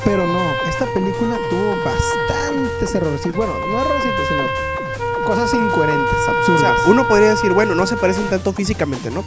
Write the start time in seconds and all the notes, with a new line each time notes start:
0.00 C5
0.82 A#4
3.33 C5
4.98 A#4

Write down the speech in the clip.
Pero no, esta película tuvo bastantes errores. Bueno, no errorcitos, sino cosas incoherentes, O absurdas. sea, uno podría decir, bueno, no se parecen tanto físicamente, ¿no?